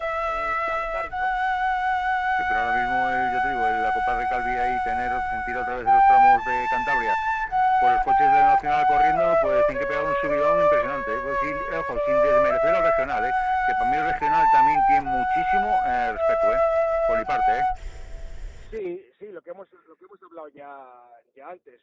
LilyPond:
\new Staff \with { instrumentName = "flute" } { \time 4/4 \tempo 4 = 108 e''2 fis''2~ | fis''1~ | fis''2~ fis''8 g''4 a''8~ | a''4. fis''4 g''4 fis''8~ |
fis''8 e''8 d''8 cis''4 d''4 cis''8~ | cis''4. d''4 e''4 fis''8~ | fis''4. a''4 g''8 fis''4~ | fis''4 e''2 fis''4 | }